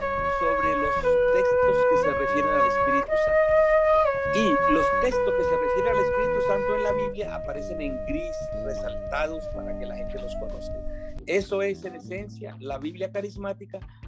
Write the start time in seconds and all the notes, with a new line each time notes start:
0.00 C#5
1.02 B4
2.02 C#5
3.08 D#5
4.04 C#5
5.10 B4
7.13 D#5